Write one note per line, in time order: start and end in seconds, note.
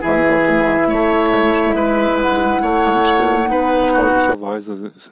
0.00 0.90 E3
0.00 3.45 E4
0.00 0.87 G#4
0.00 2.18 E5
0.89 1.74 A3
0.89 1.75 C#5
1.74 2.61 G#3
1.74 2.62 B4
2.18 4.35 F#5
2.62 3.49 A3
2.62 3.49 C#5
3.45 4.35 B3
3.45 4.32 D#4
3.45 3.92 B4
3.92 4.35 F#4